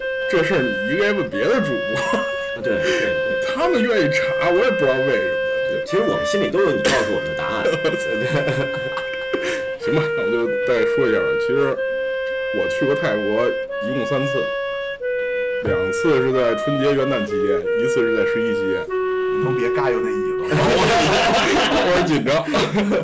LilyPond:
\new Staff \with { instrumentName = "clarinet" } { \time 4/4 \tempo 4 = 92 c''2 cis''2 | c''4. b'8 c''2~ | c''4 d''4 c''2~ | c''2. ais'4 |
b'8 ais'4. c''2~ | c''4 cis''2 b'4 | ais'4 dis''4 cis''8 gis'8 ais'4~ | ais'4 fis'2. | }